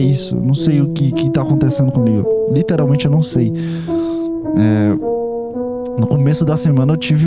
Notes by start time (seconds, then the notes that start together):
0.00 F#3
0.56 E3
1.11 E4
1.39 D#4
1.67 C#4
1.95 B3
2.22 A3
2.76 B3
3.31 E3
3.87 E4
4.44 D#4
5.01 A#3
5.53 B3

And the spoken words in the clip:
isso. Eu não sei o que, que tá acontecendo comigo. Literalmente eu não sei. É, no começo da semana eu tive